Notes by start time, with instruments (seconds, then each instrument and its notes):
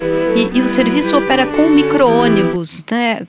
0.00 cello E3, viola G3, violin B3 E4
0.26 cello F#3, viola A3
0.50 cello G3, viola B3, violin E4 B4
0.75 cello F#3
1.01 cello G3, viola E4, violin G4
1.26 cello C#3, viola D4
1.51 cello D3, violin F#4 A4
1.79 viola C#4
2.04 cello E3, viola B3, violin E4 G4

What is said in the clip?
E, e, o serviço opera com micro-ônibus, né?